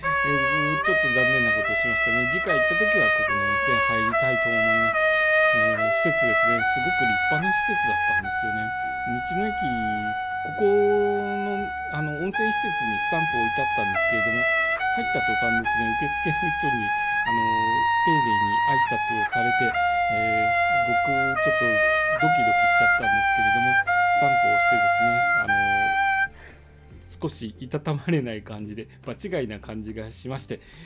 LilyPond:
\new Staff \with { instrumentName = "trumpet" } { \time 4/4 \tempo 4 = 73 cis''4 dis''4 e''4 dis''4 | cis''4 e''4 dis''4 e''4 | fis''4 gis''4 fis''2~ | fis''2. gis''4~ |
gis''4 e''4 fis''4 gis''4~ | gis''4 ais''2 gis''8 fis''8 | f''2 dis''4 f''4 | g''4 f''2 g''4 | }